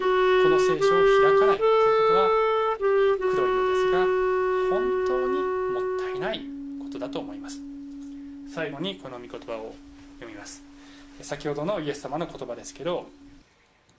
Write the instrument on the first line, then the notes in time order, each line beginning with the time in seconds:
clarinet
0.00 F#4
0.78 G4
1.58 A4
2.79 G4
3.18 F#4
6.33 C#4